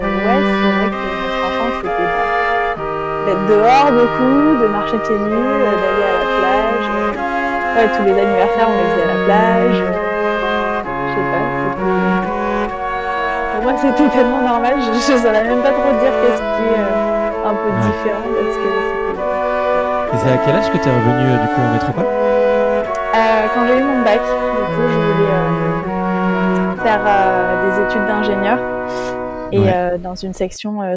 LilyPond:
<<
  \new Staff \with { instrumentName = "flute" } { \time 4/4 \tempo 4 = 65 d''4 dis''4 f''4 dis''4~ | dis''2.~ dis''8. f''16~ | f''4.~ f''16 dis''2 cis''16~ | cis''4.~ cis''16 fis''2~ fis''16~ |
fis''16 e''8 d''4 e''4 cis''4 a'16~ | a'8. d''4 e''4 fis''4 e''16~ | e''4.~ e''16 dis''4 cis''4~ cis''16~ | cis''4 b'2. | }
  \new Staff \with { instrumentName = "oboe" } { \time 4/4 b'4 c''4 d''4 ais'4~ | ais'4.~ ais'16 c''2 gis'16~ | gis'8. cis''2 c''4 gis'16~ | gis'8. ais'8 b'8 cis''4 b'4 cis''16~ |
cis''8. b'2 a'4 cis''16~ | cis''8. b'4 a'2 b'16~ | b'8. cis''4. b'4.~ b'16 | ais'4 fis'2. | }
  \new Staff \with { instrumentName = "trombone" } { \time 4/4 g'2 gis'4 g'4~ | g'4.~ g'16 gis'2 f'16~ | f'8. ais'2 gis'8 fis'8 f'16~ | f'8. fis'4. e'8 d'4 cis'16~ |
cis'8. fis'4 e'2 g'16~ | g'8. fis'4 e'4 d'8 cis'8 b16~ | b8. fis'2 gis'4~ gis'16 | fis'8 e'8 dis'2. | }
  \new Staff \with { instrumentName = "cello" } { \time 4/4 g4 c'4 ais4 dis4~ | dis4.~ dis16 gis8 ais8 c'8 gis8 cis'16~ | cis'16 c'8 ais8 gis8 fis4 gis4 cis16~ | cis8. fis8 gis8 ais4 b4 ais16~ |
ais8. b8 a8 gis4 a4~ a16~ | a8. b4 cis'4 d'4 gis16~ | gis8. ais4 b4 e4~ e16 | fis4 b,2. | }
>>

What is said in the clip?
ouais, c'est vrai que notre enfance c'était bah d'être dehors beaucoup, de marcher pieds nus, d'aller à la plage. ouais, tous les anniversaires on les faisait à la plage. je sais pas, c'était pour moi c'était tellement normal. Je, je saurais même pas trop dire qu'est-ce qui est un peu différent parce que c'était ouais. Et c'est à quel âge que tu es revenu du coup en métropole? Euh, quand j'ai eu mon bac, du coup, je voulais euh, faire euh, des études d'ingénieur et dans une section